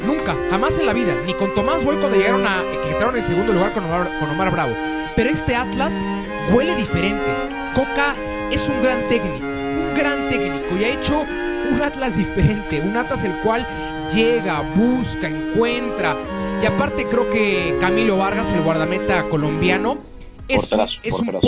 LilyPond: <<
  \new Staff \with { instrumentName = "violin" } { \time 4/4 \tempo 4 = 96 c''2. d''4 | dis''4 f''4 g''2~ | g''4 ais''4 gis''4 f''4 | g''4 gis''2 f''4~ |
f''4 gis''2 g''4~ | g''1~ | g''4 dis''4 cis''4 c''4 | cis''4 dis''4 c''4 gis'4 | }
  \new Staff \with { instrumentName = "violin" } { \time 4/4 g'2 c''4 b'4 | c''4 ais'2.~ | ais'2 c''4 gis'4 | ais'4 c''2 gis'4~ |
gis'2 ais'2~ | ais'1~ | ais'4 gis'4 ais'4 gis'4~ | gis'4 ais'4 gis'4 dis'4 | }
  \new Staff \with { instrumentName = "viola" } { \time 4/4 dis'8 f'8 g'8 f'8 g'2~ | g'4 f'4 dis'2~ | dis'2. cis'4~ | cis'4 dis'2 cis'4~ |
cis'4 dis'4 f'4 dis'4~ | dis'1~ | dis'1 | f'4 dis'2 c'4 | }
  \new Staff \with { instrumentName = "cello" } { \time 4/4 c'8 d'8 dis'8 d'8 c'4 g4 | c'4 d'4 dis'2~ | dis'4 g4 gis4 cis'8 c'8 | ais4 gis2 cis4 |
cis'4 c'4 d'4 dis'4~ | dis'2 dis2 | dis'4 c'4 g4 gis4 | cis4 g4 gis4 gis,4 | }
>>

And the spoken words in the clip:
Nunca, jamás en la vida. Ni con Tomás Boy cuando llegaron a... que quedaron en segundo lugar con Omar, con Omar Bravo. Pero este Atlas huele diferente. Coca es un gran técnico. Un gran técnico. Y ha hecho un Atlas diferente. Un Atlas el cual llega, busca, encuentra. Y aparte creo que Camilo Vargas, el guardameta colombiano es, porterazo, un, es porterazo.